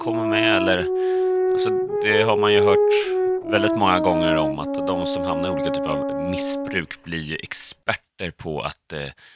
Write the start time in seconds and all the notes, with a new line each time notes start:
0.00 E4
0.75 F#4
1.88 G#4
2.09 A4
2.28 G#4
3.03 F#4
3.43 E4
3.81 D#4
4.55 C#4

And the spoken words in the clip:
kommer med. Eller, alltså, det har man ju hört väldigt många gånger om att de som hamnar i olika typer av missbruk blir ju experter på att eh,